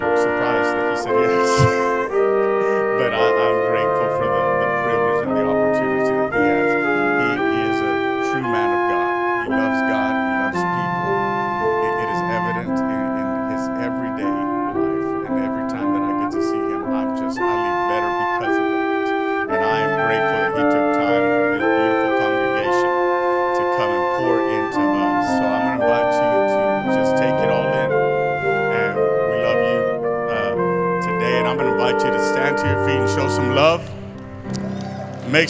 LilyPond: <<
  \new Staff \with { instrumentName = "trumpet" } { \time 4/4 \tempo 4 = 57 ais'4 c''4 dis''2 | d''4 dis''4 f''4 g''4 | gis''4 g''4 a''2 | g''1~ |
g''8 a''4 g''4 a''8 g''8 f''8~ | f''8 g''4 a''2~ a''8~ | a''8 g''2 f''4 dis''8~ | dis''8 d''8 c''4 ais'2 | }
  \new Staff \with { instrumentName = "horn" } { \time 4/4 f'2 ais'4 c''4~ | c''8 ais'8 gis'8 g'8 f'4 c''4~ | c''1~ | c''1~ |
c''2~ c''8 e''4 d''8~ | d''8 c''2. d''16 f''16~ | f''8 d''4 c''4. ais'8 c''8~ | c''8 ais'4 a'4. g'8 fis'8 | }
  \new Staff \with { instrumentName = "trombone" } { \time 4/4 d'4 c'4 g'4 f'4~ | f'4 dis'4 ais'8 gis'8 g'4 | f'4 e'4 f'2 | e'4. f'8 g'8 e'8 f'8 g'8 |
e'8 f'4 g'4 a'4. | ais'8 a'8 g'8 f'4. g'8 f'8 | dis'8 d'4 dis'4 f'4.~ | f'4.~ f'16 dis'16 d'2 | }
  \new Staff \with { instrumentName = "tuba" } { \time 4/4 ais4 a4 g4 a4 | ais4 c'4 d'4 e'4 | f'4 c'4 f8 g8 a8 f8 | c'4. d'8 e'8 c'8 d'8 e'8 |
c'8 f'4 e'4 cis'4 d'8~ | d'8 e'4 f'4. e'8 d'8 | c'8 ais8 g8 c'8 ais8 a8 g8 a8 | ais4 f4 g4 g,4 | }
>>